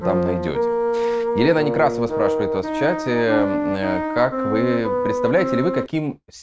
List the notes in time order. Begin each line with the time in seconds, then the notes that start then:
0.00 F3
0.52 A#3
1.55 A#2
2.08 D#3
2.62 D#4
3.27 D4
3.81 D#4
4.29 C4
4.82 B3
5.35 C4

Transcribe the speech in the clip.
там найдете. Елена Некрасова спрашивает вас в чате, э, как вы представляете ли вы, каким